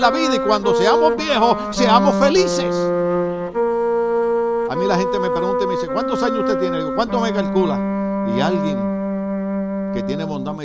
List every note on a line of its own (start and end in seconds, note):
0.00 0.59 C4
0.63 1.16 A#3
1.16 1.75 G#3
1.75 2.34 G3
2.34 3.52 F3
3.53 4.71 A#3
4.72 5.86 B3
5.86 7.03 C4
7.07 10.58 G3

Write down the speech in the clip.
la vida y cuando seamos viejos, seamos felices. A mí la gente me pregunta y me dice, ¿cuántos años usted tiene? digo, ¿cuánto me calcula? Y alguien que tiene bondad me